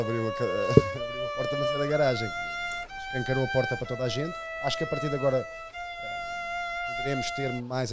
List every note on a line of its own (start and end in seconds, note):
0.00 0.95 C#5
0.96 1.90 D5
1.90 2.85 F5
2.88 3.84 G5
3.84 5.72 E5
5.72 7.60 F5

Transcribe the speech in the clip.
abriu a, abriu a porta, mas é da garagem. Escancarou a porta para toda a gente. Acho que a partir de agora eh, poderemos ter mais